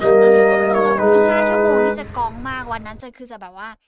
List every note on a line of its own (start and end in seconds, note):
0.00 1.00 G3
0.00 0.97 A#3
0.00 0.99 A#4
0.00 0.74 D#5
0.74 0.98 C#5
0.97 2.00 G#3
0.97 1.97 D#4
0.97 1.99 G#4
0.97 1.98 B4